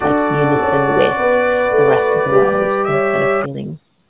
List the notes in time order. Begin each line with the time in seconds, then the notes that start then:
0.00 D4 F#4 A4 D5
0.61 C#4
1.17 B3 B4
1.70 A3
2.30 G3 G4
2.84 C#5 E5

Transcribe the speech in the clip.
like unison with the rest of the world instead of feeling